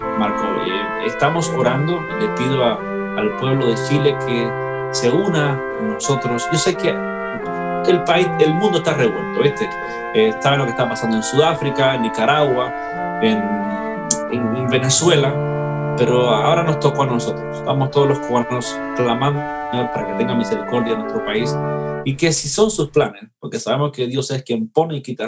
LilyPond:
<<
  \new Staff \with { instrumentName = "flute" } { \time 4/4 \tempo 4 = 87 a'4 c''2 d''4~ | d''4 c''2.~ | c''8. f''4 e''4 f''4 g''16~ | g''8. gis''2 g''4~ g''16~ |
g''8. a''4 f''2 e''16~ | e''16 d''8 e''4 d''2~ d''16~ | d''2. e''4 | fis''4 e''2 d''4 | }
  \new Staff \with { instrumentName = "trumpet" } { \time 4/4 e'4 a'8 b'8 c''2 | b'4 g'2.~ | g'8. c''4 ais'4 gis'4 c''16~ | c''1~ |
c''16 ais'8 a'2.~ a'16~ | a'4~ a'16 g'8 f'2~ f'16~ | f'2 a'2~ | a'4 b'4 a'8 g'8 fis'4 | }
  \new Staff \with { instrumentName = "trombone" } { \time 4/4 c'4 e'4 g'4 a'4 | g'8. f'16 e'2.~ | e'8. f'4 g'4 c'4 g'16~ | g'4.~ g'16 f'2 e'16~ |
e'2~ e'8. d'4~ d'16~ | d'8. cis'4 a2~ a16~ | a2 d'4 e'4 | d'2 cis'4 a4 | }
  \new Staff \with { instrumentName = "double bass" } { \time 4/4 a2 e4 f4 | g4 c2~ c8. c'16~ | c'16 ais8 gis4 g4 f4 e16~ | e8. f8 g8 gis8 ais8 c'4~ c'16~ |
c'8. cis'4 d'4 f8 g8 a16~ | a8. a,4 d2~ d16~ | d2 d'4 cis'4 | d'4 g4 a4 d4 | }
>>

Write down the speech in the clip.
Marco. Eh, estamos orando y le pido al pueblo de Chile que se una a nosotros. Yo sé que el país, el mundo está revuelto, ¿viste? Eh, saben lo que está pasando en Sudáfrica, en Nicaragua, en Venezuela pero ahora nos tocó a nosotros. Estamos todos los cubanos clamando, Señor, para que tenga misericordia en nuestro país y que si son sus planes, porque sabemos que Dios es quien pone y quita